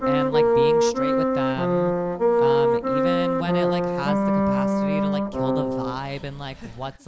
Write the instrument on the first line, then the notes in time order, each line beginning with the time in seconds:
bassoon
0.00 C4
0.31 A#3
0.93 C4
1.56 F3
2.18 A#3
2.81 C4
3.45 F3
4.04 G3
5.31 C3